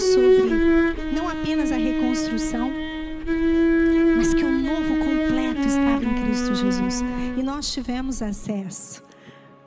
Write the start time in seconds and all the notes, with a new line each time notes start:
0.00 F#4
0.48 E4
0.96 D#4
3.26 E4
4.63 D#4
5.55 C#4
6.03 B3